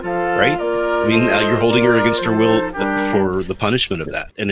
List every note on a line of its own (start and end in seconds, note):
0.00 0.57 F3
0.00 2.43 F4
0.00 0.57 A4
0.00 0.58 F5
0.58 1.10 A#3
0.58 1.10 A#4
0.58 1.08 D5
1.08 1.64 A3
1.08 1.64 C5
1.08 1.62 D#5
1.67 2.20 A#3
1.67 2.22 A#4
1.67 2.17 D5
2.17 2.74 F3
2.17 2.72 A4
2.17 2.71 C5
2.44 2.71 D#4
2.72 3.31 G3
2.72 3.29 D4
2.72 3.26 G4
2.72 3.29 A#4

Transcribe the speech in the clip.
right? I mean, you're holding her against her will uh, for the punishment of that, and